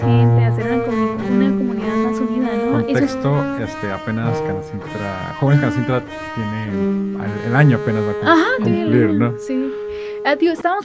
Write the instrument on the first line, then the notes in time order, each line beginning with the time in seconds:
double bass
0.00 A#2
0.60 A#3
0.90 A3
1.21 G3
1.83 A3
2.42 A#3
3.03 C4
3.34 C#4
3.63 D#4
4.23 D#3
4.87 D#4
5.46 D4
6.07 D#4
6.68 G3
7.26 G#3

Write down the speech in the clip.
gente, hacer una, comunica- una comunidad más unida, ¿no? Y eso- Contexto, este, apenas Canacintra, Jóvenes Canacintra tiene, al- el año apenas va a cum- Ajá, cumplir, ¿no? Sí. Ah, tío, estábamos